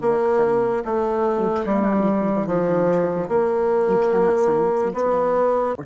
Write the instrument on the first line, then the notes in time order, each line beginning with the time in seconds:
bassoon
0.01 A#3
0.84 A3
1.65 G3
2.47 F3
3.28 A#3
4.93 B3